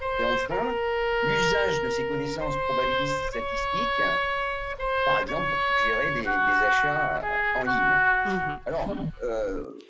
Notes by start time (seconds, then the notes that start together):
0.00 C5
0.49 A#4
2.40 C5
3.31 C#5
4.78 C5
5.27 C#5
6.24 F#4
7.22 G#4
7.65 F#4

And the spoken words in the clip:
Et enfin, l'usage de ces connaissances probabilistes statistiques, par exemple pour suggérer des, achats en ligne. Mhm. Alors, euh,